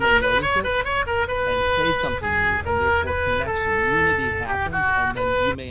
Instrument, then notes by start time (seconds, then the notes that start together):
oboe
0.00 A#4
0.21 B4
0.41 C#5
0.63 B4
0.84 C#5
1.06 A#4
1.27 B4
2.21 G#4
2.65 A#4
3.05 B4
3.46 A4
4.47 G4
4.71 F#4
5.15 B4